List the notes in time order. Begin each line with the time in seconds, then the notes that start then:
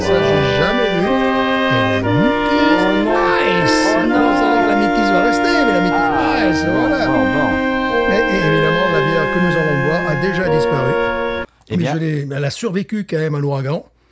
0.00 G3 G4 B4 D5
1.01 C4 C5 D#5
2.01 D4 F4 A#4 D5
2.57 D#4
3.05 F4 A4 C5
3.60 D#4
4.07 D4 A#4 F5
6.10 D#4 G5
7.12 C4 C5
7.89 A#3
8.39 G#3 F4 G#5
8.91 G3
9.40 F3
10.43 A#3 A#4 C#5